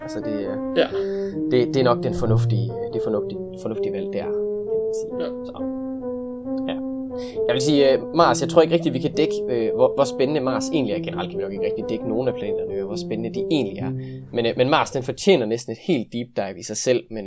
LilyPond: \new Staff \with { instrumentName = "tuba" } { \time 4/4 \tempo 4 = 135 dis'8 d'8 c'4 g4 dis4 | f4 ais,4 ais8 a8 g8 fis8~ | fis8 g4 gis4 a4 b8~ | b8 c'4 b4 c'4. |
b8 a4 b4 e4.~ | e8 gis4 a4 b4 c'8~ | c'8 e8 f8 g8 a8 b8 c'8 b8 | a8 g8 f4 g4 c4 | }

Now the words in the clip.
Altså det, ja. det, det er nok den fornuftige, det fornuftige, fornuftige valg der, kan man sige. Ja. Så. Ja. Jeg vil sige, uh, Mars, jeg tror ikke rigtigt, vi kan dække, uh, hvor, hvor spændende Mars egentlig er. Generelt kan vi nok ikke rigtig dække nogen af planeterne, og hvor spændende de egentlig er. Men, uh, men Mars, den fortjener næsten et helt deep dive i sig selv, men,